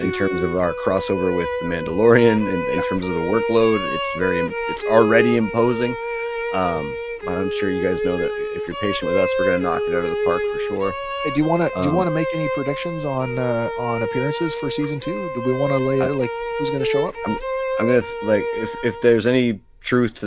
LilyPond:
\new Staff \with { instrumentName = "violin" } { \time 4/4 \tempo 4 = 100 fis'4 b'2~ b'8 ais'8 | b'4 ais'4 cis''4 b'8 ais'8 | gis'4 ais'2. | gis'2~ gis'8 cis''8 c''4 |
gis'2 cis''4 c''4~ | c''2 ais'2~ | ais'4 c''2 ais'4 | a'8 ais'8 c''4 ais'2 | }